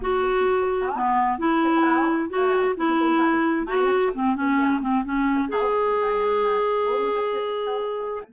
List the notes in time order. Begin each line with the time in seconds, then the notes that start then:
0.01 F#4
0.94 B3
1.38 E4
2.29 F#4
2.76 E4
3.67 F#4
4.13 C4
4.35 C#4
4.81 C4
5.04 C#4
5.48 G#4